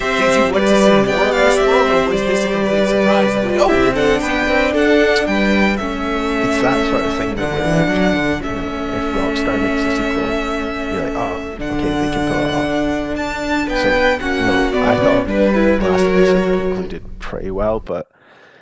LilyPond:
<<
  \new Staff \with { instrumentName = "violin" } { \time 4/4 \tempo 4 = 114 e''4 d''4 g''8 f''8 e''4 | d''2. e''8 fis''8 | g''4 fis''4 g''4 e''4~ | e''2 fis''2 |
e''1~ | e''2 fis''2~ | fis''4 a''4 g''4 fis''4 | d''4 b'4 cis''2 | }
  \new Staff \with { instrumentName = "violin" } { \time 4/4 c''4 b'4 d''4. c''8~ | c''4 b'2 g'8 a'8 | b'4 a'4 b'4 a'4~ | a'1~ |
a'1~ | a'1~ | a'2 b'4 fis'4~ | fis'4 b'4 ais'2 | }
  \new Staff \with { instrumentName = "viola" } { \time 4/4 g'1~ | g'2~ g'8 f'8 e'8 d'8~ | d'2. cis'4~ | cis'2 d'2 |
cis'1~ | cis'2 d'2~ | d'2. cis'4 | b8 cis'8 d'8 e'8 fis'2 | }
  \new Staff \with { instrumentName = "cello" } { \time 4/4 c'4 g4 b4 c'4 | g2. c'4 | b8 c'8 d'4 g4 a4~ | a2 d8 e8 fis8 d8 |
a1~ | a2 d2~ | d4 d'4 b4 ais4 | b4 g4 fis2 | }
>>